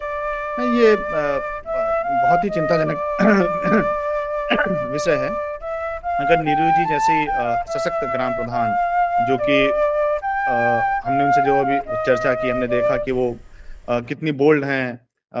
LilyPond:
\new Staff \with { instrumentName = "flute" } { \time 4/4 \tempo 4 = 147 d''1 | e''4 f''4 dis''4 d''4~ | d''1~ | d''4.~ d''16 e''4 f''4 g''16~ |
g''8. a''4 g''8 f''8 e''4~ e''16~ | e''8. f''2~ f''16 d''4~ | d''4 g''2 f''4 | g''8 f''8 dis''2 d''4 | }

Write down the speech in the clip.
ये बहुत ही चिंताजनक विषय है। अगर नीरू जी जैसे सशक्त ग्राम प्रधान जो कि हमने उनसे जो अभी चर्चा की हमने देखा कि वो आ, कितनी बोल्ड हैं